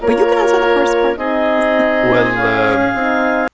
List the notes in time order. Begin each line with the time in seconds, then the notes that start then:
0.00 A#3 F4 A#4 C#5
1.16 C4 D#4 G#4 D#5
2.34 C#4 F5
2.94 C4 D#4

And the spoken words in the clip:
But you can answer the first part. please. Well, um,